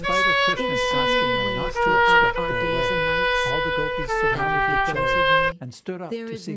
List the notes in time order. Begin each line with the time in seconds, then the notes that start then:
0.03 C#5
0.55 B4
1.74 A#4
2.34 B4
4.08 A4
4.37 G4
4.95 C5